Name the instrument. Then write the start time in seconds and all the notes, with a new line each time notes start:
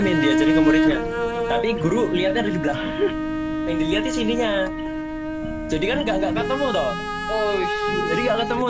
cello
0.00 D#4
0.93 A#3
1.83 D#4
6.36 G#4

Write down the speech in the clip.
me diajarin ke muridnya. Tapi guru lihatnya dari belakang. Yang dilihat di sininya. Jadi kan nggak nggak ketemu toh. Oh, shit. Jadi nggak ketemu